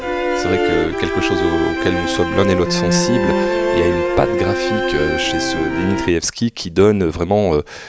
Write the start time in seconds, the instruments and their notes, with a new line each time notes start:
0.00 cello D4, viola F4, violin B4 F5
0.44 violin A4
0.89 cello E4, viola E4, violin G4 G5
1.75 cello C4, violin C5
2.62 cello F3, viola F4, violin A5
3.05 cello G3
3.47 cello A3
3.94 cello A#3
4.36 cello C4, violin G5
5.23 cello C3, viola E4
5.68 violin A#4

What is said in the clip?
C'est vrai que quelque chose au- auquel nous sommes l'un et l'autre sensibles, il y a une patte graphique euh, chez ce Dimitrievski qui donne vraiment euh,